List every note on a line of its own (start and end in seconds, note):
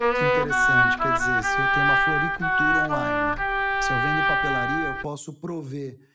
0.00 0.46 B3
0.49 0.97 F#4
0.98 1.19 E4
1.19 1.42 F#4
1.42 2.38 G4
2.40 2.88 F#4
2.88 3.36 D4
3.36 5.04 G4